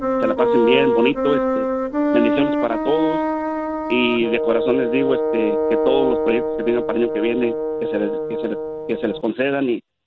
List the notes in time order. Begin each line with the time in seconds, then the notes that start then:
0.00 C4
0.35 A#3
1.14 C4
1.91 D4
2.68 D#4
4.20 D#3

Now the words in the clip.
se la pasen bien, bonito, este, bendiciones para todos y de corazón les digo, este, que todos los proyectos que tengan para el año que viene, que se les, que se les, que se les concedan y,